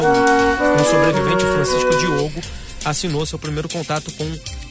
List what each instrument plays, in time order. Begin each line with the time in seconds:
0.00 bassoon A#3, clarinet C#4, oboe F#4, flute F#5
0.56 bassoon B3, clarinet D4, flute D5
0.84 clarinet E4, oboe G#4
1.11 bassoon F#3, clarinet F#4, oboe A#4, flute C#5
1.66 bassoon B2, oboe B4, flute B4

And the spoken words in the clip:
O, um sobrevivente, o Francisco Diogo, assinou seu primeiro contato com